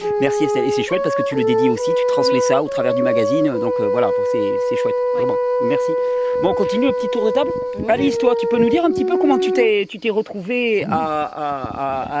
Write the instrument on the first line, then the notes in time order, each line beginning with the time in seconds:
horn
0.00 G#4
0.87 C#5
1.32 A4
1.76 B4
2.65 C#5
3.51 B4
7.95 A#4
8.82 F#4